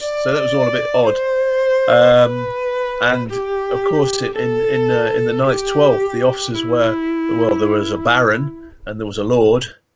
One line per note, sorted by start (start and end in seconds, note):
0.00 1.05 D5
1.05 2.14 C5
2.17 3.26 B4
3.29 4.34 G4
4.34 5.43 A4
5.44 6.52 G4
6.52 8.70 E4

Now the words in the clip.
So that was all a bit odd. Um, and of course, in in uh, in the Ninth Twelfth, the officers were well. There was a baron, and there was a lord,